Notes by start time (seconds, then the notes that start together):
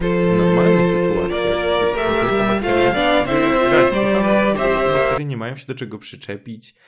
0.00 F3 F4 A4 C5
1.29 A#3 A#4 D5
1.93 A3 G4 E5
2.30 G3
2.61 A3 F4 C5 F5
2.94 B3 D4 D5
3.24 C4 E4 C5 E5
3.60 F4
3.90 G3 G4 D5
4.22 B4
4.55 C4 C5 E5
4.89 A#3